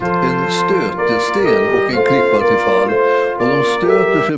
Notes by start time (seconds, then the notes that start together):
0.00 F3 F4 A4 C5
0.96 A#3 A#4 D5
1.43 A3 G4 D#5
1.68 G3
1.92 A3 F4 C5 F5
2.40 A#3 A#4 D5
2.88 A3 C5
3.38 A#3 A#4 D5
3.81 A3 G4
3.88 E5
4.08 G3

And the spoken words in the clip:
en stötesten och en klippa till fall. Och de stöter sig